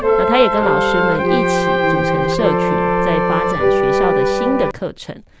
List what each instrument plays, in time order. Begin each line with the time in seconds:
0.00 tuba A3, saxophone A4, flute C5, oboe E5
0.60 tuba G3, oboe F5
1.18 tuba F3, saxophone G4, oboe G5
1.79 tuba E3
2.37 tuba F3, saxophone A4, oboe D5
3.57 tuba G3, saxophone G4, flute B4